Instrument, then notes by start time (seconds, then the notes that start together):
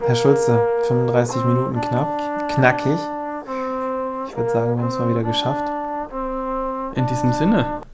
trombone
0.00 A#3
1.31 C4
1.74 D4
3.45 C4
4.33 A#3
4.80 C4
5.22 D4
6.09 C4
6.94 D4